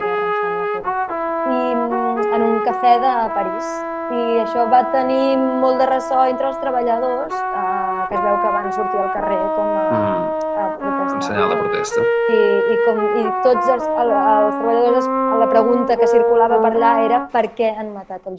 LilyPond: \new Staff \with { instrumentName = "trombone" } { \time 4/4 \tempo 4 = 111 gis'4. fis'8 e'4. fis'8 | gis'4 fis'4 e'2~ | e'1~ | e'4. fis'4. f'4 |
fis'4 dis'2. | cis'4 gis'4 ais'2 | gis'8 fis'8 f'8 dis'8 cis'4. c'8~ | c'4. ais4 a8 cis'4 | }